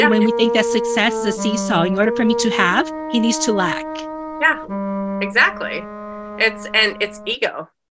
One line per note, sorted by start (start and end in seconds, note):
0.00 1.00 A#3
1.03 1.35 A3
1.35 2.02 G3
2.03 2.68 A#3
2.68 4.67 D#4
4.67 5.34 G3
5.34 7.34 G#3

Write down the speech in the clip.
Yeah. When we think that success is a seesaw, in order for me to have, he needs to lack. Yeah, exactly. It's and it's ego.